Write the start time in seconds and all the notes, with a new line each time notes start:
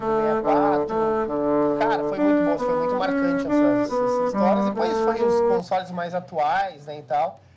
0.00 A3
0.42 D3
0.88 A3
1.27 D3
2.16 D4
2.57 B3
3.01 C#4
3.47 D4
3.88 B3
4.32 G3
4.74 A3
5.17 A#3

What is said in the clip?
do 64, Cara, foi muito bom, foi muito marcante essas, essas histórias. Depois foi os consoles mais atuais, né, e tal.